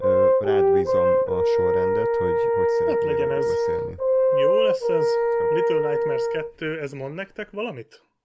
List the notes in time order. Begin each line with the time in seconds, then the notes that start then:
0.00 C5
0.43 G4
0.85 C5
1.27 A#4
3.98 C5
4.81 A#4